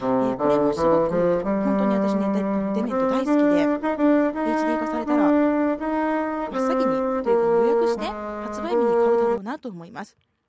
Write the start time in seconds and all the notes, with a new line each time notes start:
0.00 C3
0.37 D3
0.75 E3
1.09 F3
1.43 G3
2.88 C4
3.24 D4
3.82 D#4
3.97 D4
4.33 D#4
5.05 D4
5.79 D#4
6.52 C4
7.24 A#3
7.96 G#3
8.68 A#3